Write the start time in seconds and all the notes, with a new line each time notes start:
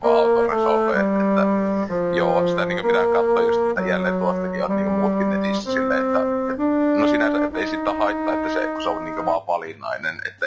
0.03 A#3
0.49 A3
0.93 G3
1.88 F3
2.81 A#3
3.75 F#3
4.67 G3
5.64 C4
6.57 D4
7.52 D#4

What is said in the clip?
vaan autoresolve, että joo, sitä niin mitä katsoi just, että jälleen tuostakin on niin muutkin netissä silleen, että, että no sinänsä, että ei sitä haittaa, että se, kun se on niin vaan valinnainen, että